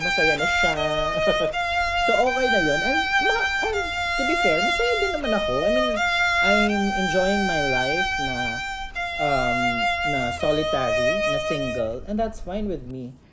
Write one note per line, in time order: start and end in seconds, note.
0.00 0.37 G5
0.38 0.75 F5
0.75 1.49 D#5
1.53 2.26 F5
2.26 3.72 G5
3.72 5.21 F5
5.24 5.96 D#5
5.96 6.68 F5
6.68 8.91 G5
8.95 10.39 F5
10.39 11.87 D#5